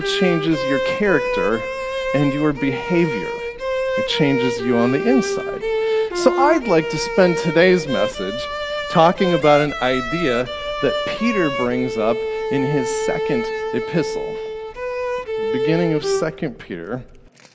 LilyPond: \new Staff \with { instrumentName = "violin" } { \time 4/4 \tempo 4 = 118 g'4 c''4 b'4 c''4~ | c''4 ais'2 c''4 | ais'4 g'2 a'4 | f'4 ais'2~ ais'8 c''8 |
d''2 c''8 f''8 e''4~ | e''8 d''4. cis''4 a'4~ | a'1~ | a'4 b'4 a'4. g'8 | }